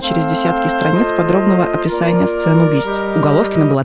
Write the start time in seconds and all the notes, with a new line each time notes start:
0.00 A3 C4 C5 F5
0.92 F4 D#5
1.87 A#3 A#4 D5
2.83 G3 G4 D#5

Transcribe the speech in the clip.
через десятки страниц подробного описания сцен убийств. У Головкина была